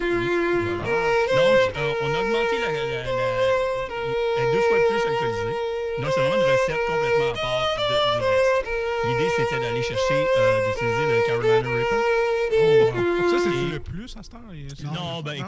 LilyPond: \new Staff \with { instrumentName = "violin" } { \time 4/4 \tempo 4 = 139 f'2 ais'4 c''4 | ais'2. c''4~ | c''4 ais'2.~ | ais'2 c''4. ais'8~ |
ais'4 dis''4 d''4 c''4 | ais'2. c''4~ | c''4 ais'4. a'8 ais'4~ | ais'4 a'4 f'2 | }